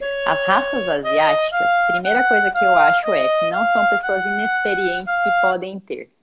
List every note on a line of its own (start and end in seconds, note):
0.00 1.01 C#5
1.02 1.51 D#5
1.51 2.01 F5
2.03 2.53 F#5
2.53 3.03 F5
3.03 3.52 D#5
3.52 4.01 F5
4.01 5.02 F#5
5.06 5.53 F5